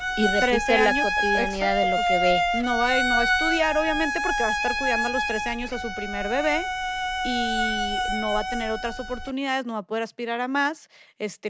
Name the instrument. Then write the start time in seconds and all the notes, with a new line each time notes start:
violin
0.00 F#5
0.52 G#5
1.60 F5
2.62 F#5
3.62 G#5
5.71 F#5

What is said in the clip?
y repite 13 la cotidianidad de lo pues, que ve. No va, no va a estudiar, obviamente, porque va a estar cuidando a los 13 años a su primer bebé y no va a tener otras oportunidades, no va a poder aspirar a más, este,